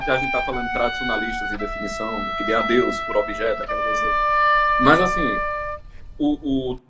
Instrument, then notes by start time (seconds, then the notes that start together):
oboe
0.00 G5
0.52 F#5
1.58 E5
3.67 D5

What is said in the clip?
que a gente está falando tradicionalistas e definição, que dê a Deus por objeto, aquela coisa. Mas, assim, o, o